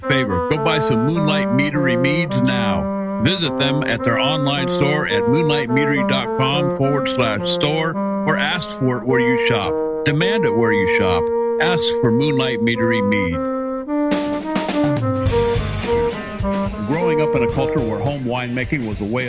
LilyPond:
\new Staff \with { instrumentName = "bassoon" } { \time 4/4 \tempo 4 = 106 c'8 b8 a4 g4 f4 | g2 c4 c'4 | f4 ais4 a8 g8 a8 f8 | c'4 f4 g4 gis4 |
ais4 dis4 ais2~ | ais2~ ais8 b4 c'8~ | c'8 d'4 dis'8 d'8 c'8 ais8 gis8 | ais8 gis8 g8 gis8 ais4 dis4 | }